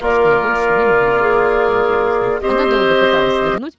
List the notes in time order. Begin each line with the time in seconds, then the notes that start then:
0.00 A#3 F4 A#4 D5
1.20 G#4
2.40 C4 G4 C5 D#5